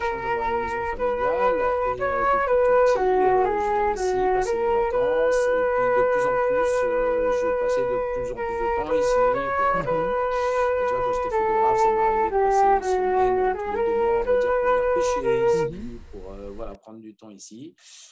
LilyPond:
\new Staff \with { instrumentName = "flute" } { \time 4/4 \tempo 4 = 122 ais'2 b'2 | cis''4 b'4 fis'4 gis'4 | fis'4 ais'4 b'2~ | b'1~ |
b'4 ais'4 b'4 cis''4 | b'2. a'4~ | a'4 g'4 fis'4. gis'8 | ais'4 b'2 ais'4 | }